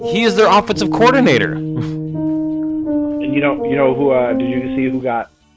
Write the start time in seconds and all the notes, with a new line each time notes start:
0.00 A#3
0.72 D#3
2.14 D#4
2.85 D4
3.57 A#3
4.27 C4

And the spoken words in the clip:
He is their offensive coordinator. And you know, you know who? Uh, did you see who got